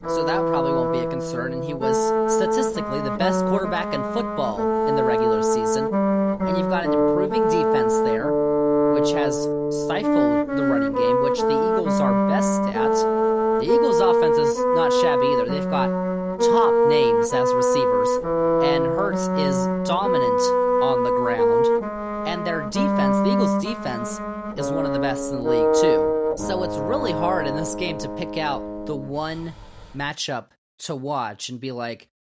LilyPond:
\new Staff \with { instrumentName = "bassoon" } { \time 4/4 \tempo 4 = 66 e2 a4 gis8 fis8 | gis4 a4. g8 fis8 d8 | a4 d2 d'8 cis'8 | b8 a8 g4 a4 ais4 |
b4 fis4 ais4 b4 | e4 fis4 b4. ais8 | gis4 g4 gis4 cis4 | dis4 gis,2. | }